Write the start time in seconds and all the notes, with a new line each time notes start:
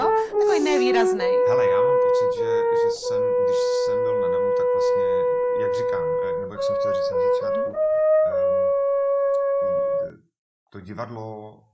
0.00 A4
0.32 G#4
0.60 F#4
1.18 B4
2.36 A#4
3.02 B4
6.54 C#5
7.12 B4
7.40 C#5
7.73 D#5
8.31 C#5